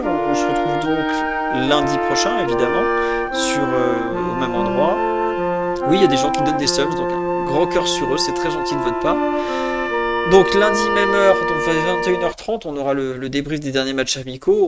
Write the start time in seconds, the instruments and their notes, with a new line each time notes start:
0.00 bassoon D4, clarinet F4, oboe A#4, flute F5
0.84 clarinet D#4, bassoon D#4, flute G5
1.65 clarinet F4, oboe A4, flute F5
2.44 bassoon A#3, oboe D5, flute G5
3.30 bassoon C4, clarinet E4, oboe C5
4.10 bassoon F3, clarinet F4, flute A5
4.54 bassoon G3
4.93 bassoon A3
5.36 bassoon F3
5.79 bassoon C4, flute G5
6.19 clarinet E4
6.60 bassoon F3, clarinet F4, flute A5
8.26 bassoon F4
8.68 bassoon E4
9.04 bassoon D4, oboe D5
9.47 bassoon C4
9.88 bassoon A#3, flute A#5